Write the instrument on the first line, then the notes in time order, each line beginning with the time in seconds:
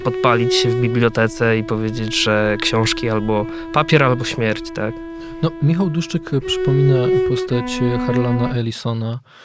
viola
0.00 F#4
1.05 E4
6.41 F#4
7.50 B3